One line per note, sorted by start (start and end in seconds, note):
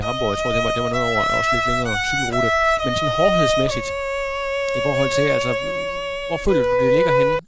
0.02 0.93 D#5
0.93 1.85 E5
1.85 2.31 F#5
2.32 2.78 E5
2.78 3.69 D#5
3.69 6.46 C#5
6.48 7.39 B4